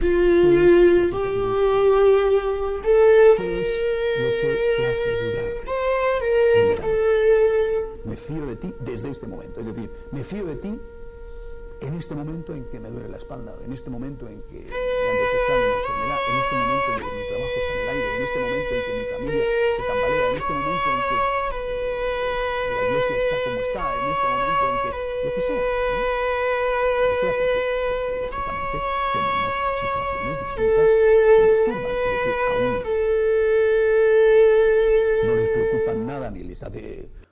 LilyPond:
\new Staff \with { instrumentName = "viola" } { \time 4/4 \tempo 4 = 53 f'4 g'4. a'8 ais'4~ | ais'4 c''8 ais'8 a'4 ais'4~ | ais'1~ | ais'4 b'4 cis''4 b'4~ |
b'4 ais'8 b'8 cis''4 b'4~ | b'4 cis''4 b'2~ | b'4 cis''2 a'4 | b'4 a'2. | }